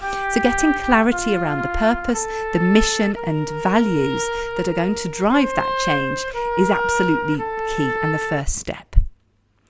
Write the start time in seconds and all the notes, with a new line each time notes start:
0.00 G4
1.10 F4
2.12 A4
3.14 A#4
5.30 C5
6.33 A#4
7.38 A4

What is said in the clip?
So, getting clarity around the purpose, the mission, and values that are going to drive that change is absolutely key and the first step.